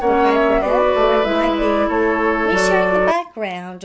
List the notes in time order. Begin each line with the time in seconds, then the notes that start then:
0.00 A#3 C#4 C#5 F#5
0.33 E5
0.61 B3 F#4 B4 D5
0.94 A3
1.24 G#3 E4 E5
1.57 D5
1.88 A3 A4 C#5
2.50 F#3 F#4 D5